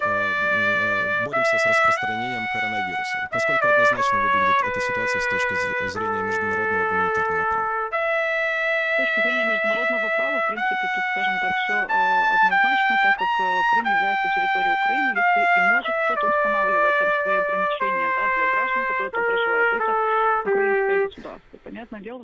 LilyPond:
\new Staff \with { instrumentName = "trumpet" } { \time 4/4 \tempo 4 = 91 d''2 e''4 fis''4~ | fis''4 e''8 d''8 cis''4 b'4~ | b'4 a'2. | e''1 |
fis''2 a''4 g''4 | ais''4 g''2 f''4 | e''8 d''2~ d''8 c''4~ | c''4 ais'4 a'4 g'4 | }